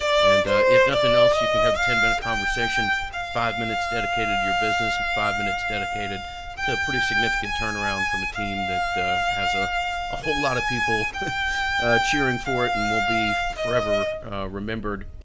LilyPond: \new Staff \with { instrumentName = "violin" } { \time 4/4 \tempo 4 = 135 d''4 c''4 d''4 dis''4 | f''4 g''2 f''4~ | f''1~ | f''2~ f''8. g''4~ g''16~ |
g''8. gis''2 f''4~ f''16~ | f''2. gis''4~ | gis''4 g''2. | f''2~ f''8 dis''4. | }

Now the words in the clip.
And uh, if nothing else, you can have a 10 minute conversation, five minutes dedicated to your business, and five minutes dedicated to a pretty significant turnaround from a team that uh, has a a whole lot of people uh, cheering for it and will be forever uh, remembered